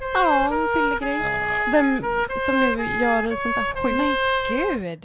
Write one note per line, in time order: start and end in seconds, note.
0.00 0.49 C5
0.49 1.00 A#4
1.00 2.02 G#4
2.02 2.27 A#4
2.28 2.77 C5
2.77 3.28 G#4
3.29 3.75 C#5
3.75 4.76 C5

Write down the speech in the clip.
Ja, en fyllegrej. Vem som nu gör sånt där sjukt. Men gud!